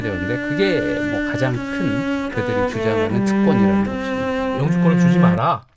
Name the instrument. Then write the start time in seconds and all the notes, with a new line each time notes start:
cello
0.00 D4
1.54 C#4
2.33 B3
2.72 A3
3.09 G3
3.85 C4
4.64 F3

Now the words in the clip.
되는데 그게 뭐 가장 큰 그들이 주장하는 특권이라는 것입니다. 영주권을 주지 마라.